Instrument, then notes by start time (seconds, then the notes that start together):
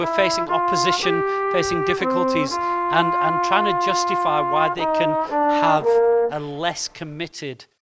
trombone
0.00 E4
0.48 F4
1.02 G4
2.00 C4
2.50 F4
4.78 D#4
5.30 D4
5.81 A#3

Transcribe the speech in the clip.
are facing opposition, facing difficulties, and, and trying to justify why they can have a less committed